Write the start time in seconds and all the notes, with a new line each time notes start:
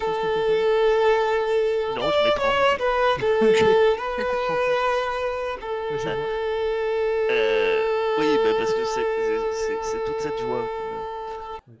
0.00 A4
2.00 D5
2.38 C#5
2.79 B4
3.20 A4
3.97 B4
5.60 A4